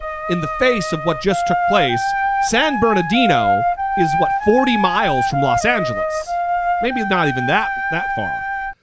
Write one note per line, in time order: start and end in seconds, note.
0.00 1.25 D#5
1.28 1.87 F5
1.87 2.50 G5
2.52 3.12 G#5
3.12 3.75 F5
3.76 4.39 G5
4.39 5.00 G#5
5.00 5.31 G5
5.32 5.60 F5
5.60 6.22 D#5
6.25 6.88 F5
6.88 8.73 G5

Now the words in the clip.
in the face of what just took place, San Bernardino is what forty miles from Los Angeles. Maybe not even that that far.